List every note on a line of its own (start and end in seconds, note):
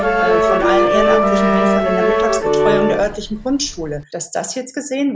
0.00 0.60 A3
0.00 0.46 A4
0.00 0.61 C#5
0.00 0.30 F5
0.30 0.60 E5
0.46 0.61 G4
0.61 0.91 A#3
0.61 0.91 F4
0.61 1.81 D5
0.61 1.21 D5
0.91 1.21 A3
0.91 1.06 G4
1.07 1.22 A4
1.21 1.80 G3
1.21 1.82 A#4
1.21 2.41 E5
1.80 2.40 A3
1.80 2.27 A4
1.80 2.41 C#5
2.27 2.42 G4
2.41 3.03 D3
2.41 3.02 F#4
2.41 3.00 A4
2.41 3.02 D5